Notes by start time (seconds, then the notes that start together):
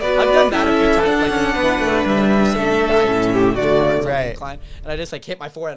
0.00 B3 F#4 B4 D5
0.51 C#4 E4 A4 E5
1.04 D4 F#5
1.29 C#4
1.53 B3 B4
1.79 A3
2.04 G3 E5
2.55 A3 A4
3.05 A2 C#4
3.33 G4
3.54 D3 A3 F#4 D5